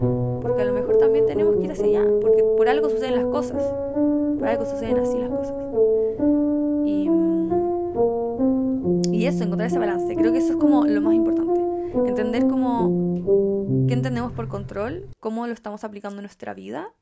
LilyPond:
\new Staff \with { instrumentName = "tuba" } { \time 4/4 \tempo 4 = 136 b,4 b4 a4 gis8 fis8 | gis4 a2 b4 | cis'4 d'4 cis'4 b4 | cis'4 a4 d'2 |
e'4 f'4 ais4 c'4 | f2 f'4 e'4 | d'4 e'4 f'4 b4 | c'4 f4 g4 c4 | }